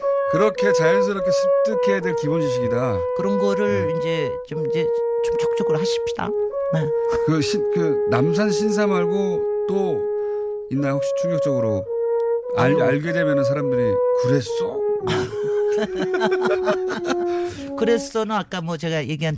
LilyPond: \new Staff \with { instrumentName = "horn" } { \time 4/4 \tempo 4 = 106 cis''4 b'4 cis''4 b'8 ais'8 | b'1 | ais'2. gis'8 cis''8 | ais'4 gis'2.~ |
gis'2. cis''4~ | cis''4 ais'4 b'4 cis''4 | b'4. ais'8 gis'8 fis'8 gis'4 | fis'2 f'4 cis'4 | }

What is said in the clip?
그렇게 자연스럽게 습득해야 될 기본 지식이다. 그런 거를 이제 좀 이제 좀 적극적으로 하십시다. 네. 그, 신, 그, 남산 신사 말고 또 있나요? 혹시 충격적으로 알. 알게 되면 은 사람들이 그랬어? 그래서는 아까 뭐 제가 얘기한